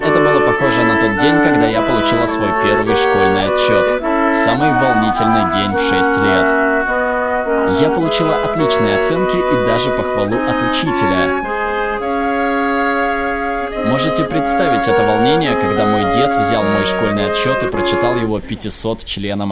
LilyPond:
<<
  \new Staff \with { instrumentName = "flute" } { \time 4/4 \tempo 4 = 105 d''4 e''4 fis''4 e''4 | cis''4 fis''4 d''4 e''4 | fis''4 g''8 fis''4. e''4 | dis''4. e''16 fis''16 e''2 |
dis''2 gis''4 a''8 gis''8~ | gis''4 f''2. | dis''4 f''4 fis''4 gis''8 fis''8 | f''4 dis''2 cis''4 | }
  \new Staff \with { instrumentName = "oboe" } { \time 4/4 a'2. b'4 | a'4 cis''4 b'4 a'4 | fis'4 e'4 fis'2~ | fis'2 b'4 cis''4 |
b'2 dis''4 cis''4 | c''4 cis''2. | dis''4 cis''2 dis''4~ | dis''8 cis''4. c''4 gis'4 | }
  \new Staff \with { instrumentName = "clarinet" } { \time 4/4 fis'4 e'4 d'4 e'4~ | e'8 fis'8 g'4 fis'4 e'4 | b2 cis'2 | b4 cis'4 gis'4 fis'4~ |
fis'2 dis'4 f'8 fis'8 | gis'1~ | gis'2 ais'4 gis'4~ | gis'4 ais'4 gis'8. fis'16 f'4 | }
  \new Staff \with { instrumentName = "bassoon" } { \time 4/4 d4 cis4 d4 gis4 | a4 ais4 b4 cis'4 | dis'4 e'4 ais2 | b4 ais4 gis4 ais4 |
b2 c'4 cis'4 | gis4 cis'2. | c'4 cis'4 ais4 c'4 | cis'4 fis4 gis4 cis4 | }
>>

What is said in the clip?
это было похоже на тот день, когда я получила свой первый школьный отчет. Самый волнительный день в 6 лет. Я получила отличные оценки и даже похвалу от учителя. Можете представить это волнение, когда мой дед взял мой школьный отчет и прочитал его 500 членам